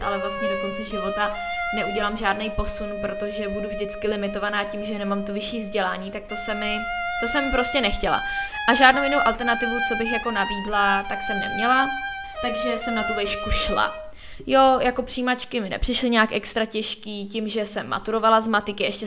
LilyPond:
\new Staff \with { instrumentName = "violin" } { \time 4/4 \tempo 4 = 136 cis''2 dis''4 f''4~ | f''4 dis''2.~ | dis''1~ | dis''2~ dis''16 f''4.~ f''16~ |
f''2~ f''16 g''4 gis''8.~ | gis''16 f''4 g''4. gis''8 ais''8.~ | ais''16 gis''8. g''2. | dis''4 f''4 dis''2 | }